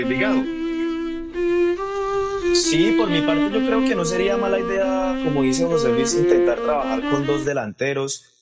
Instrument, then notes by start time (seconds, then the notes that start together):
viola
0.01 C4
0.44 E4
1.34 F4
1.76 G4
2.41 F4
2.64 E4
3.07 D4
3.50 C4
3.92 A#3
4.80 C4
5.70 A#3
6.11 F3
6.56 A#3
6.80 C4
7.01 D4
7.22 D#4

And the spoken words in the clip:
Envigado. Sí, por mi parte yo creo que no sería mala idea, como dice José Luis, intentar trabajar con dos delanteros.